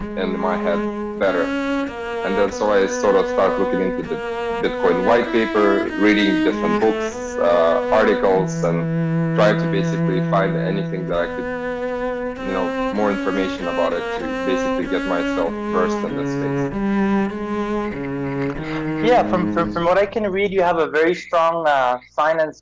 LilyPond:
\new Staff \with { instrumentName = "cello" } { \time 4/4 \tempo 4 = 97 gis2 cis'4 ais4 | b2~ b8 ais4 b8~ | b8 e'4 dis'4 gis8 a8 b8~ | b4. e2~ e8~ |
e2 b2 | c'4 cis'4 c'8 ais8 c'4 | cis'4 gis4 cis4 g4 | gis4 cis4 dis4 gis,4 | }